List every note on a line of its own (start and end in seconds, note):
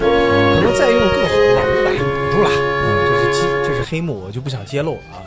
0.00 0.62 A#3
0.00 0.61 C#4
0.00 0.62 F4
0.00 0.64 C#5
0.62 1.26 F#3
0.62 1.26 A#4
0.62 1.27 C#5
0.62 1.93 D#5
1.26 1.95 G#3
1.26 1.59 G#4
1.26 1.92 C5
1.61 1.94 F#4
1.96 3.84 C#3
1.96 3.84 F4
1.96 3.84 G#4
1.96 3.84 C#5